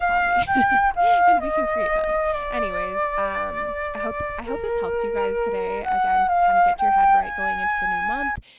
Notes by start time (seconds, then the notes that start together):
0.00 F5
0.46 G5
0.95 F5
1.40 D#5
2.32 D5
4.45 A#4
5.83 F#5
6.28 F5
6.78 G5
7.21 G#5